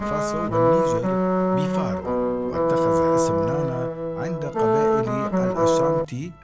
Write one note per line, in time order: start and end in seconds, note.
0.00 0.50 G#3
0.50 1.00 E3
1.02 2.02 F#3
2.03 2.52 B2
2.52 4.53 E3
4.53 5.04 A3
5.05 5.30 G#3
5.31 5.53 F#3
5.53 6.04 E3